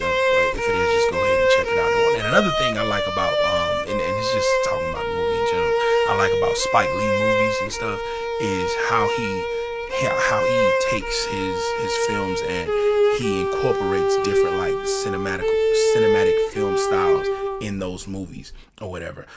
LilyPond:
\new Staff \with { instrumentName = "violin" } { \time 4/4 \tempo 4 = 109 c''4 ais'4 c''4 ais'4 | dis''4 d''2 c''4~ | c''4 ais'2. | c''2 ais'2~ |
ais'2 c''2 | ais'2. gis'4 | g'1 | a'2 g'2 | }